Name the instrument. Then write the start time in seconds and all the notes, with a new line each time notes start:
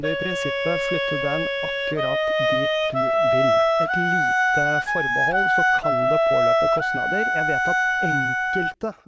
clarinet
0.02 C#5
1.96 D#5
2.93 E5
3.87 F#5
4.85 G#5
5.32 F#5
5.82 E5
6.79 F#5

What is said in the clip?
du i prinsippet flytte den akkurat dit du vil. Et lite forbehold, så kan det påløpe kostnader. Jeg vet at enkelte